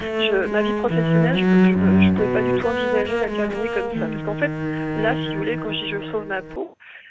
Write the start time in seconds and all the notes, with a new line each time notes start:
0.00 A3
0.45 G#3
0.90 E3
1.33 F#3
1.75 F#2
2.17 B2
2.62 B3
3.06 A#3
3.28 G#3
3.53 A#3
3.95 D#3